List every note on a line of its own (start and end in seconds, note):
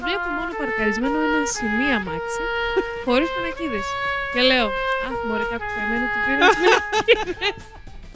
0.00 0.51 F4
0.52 1.02 A4
1.02 1.53 A#4
1.54 2.05 G#4
2.05 3.06 A#4
3.06 3.55 C5
3.55 4.57 C#5
4.57 5.08 C5
5.09 5.59 A#4
5.59 7.11 G#4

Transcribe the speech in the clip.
βλέπω μόνο παρκαρισμένο ένα σημείο αμάξι, χωρίς πινακίδες. Και λέω, Αχ, μωρέ, κάποιο καημένο του πήραν τις πινακίδες.